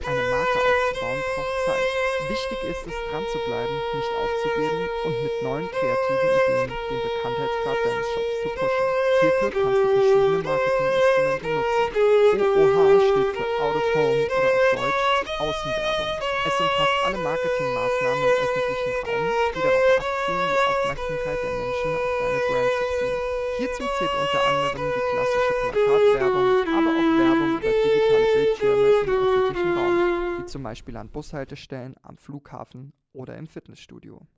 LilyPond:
\new Staff \with { instrumentName = "violin" } { \time 4/4 \tempo 4 = 63 b'4 c''2 ais'4~ | ais'2 c''4 ais'4~ | ais'4 c''4 g'4 c''4 | ais'8 gis'8 g'4 ais'4 c''8 cis''8 |
dis''4 cis''4 b'2 | ais'8 c''8 cis''4 b'2~ | b'4 cis''4 b'4 gis'8 fis'8 | e'4 a'4 gis'8 fis'8 f'4 | }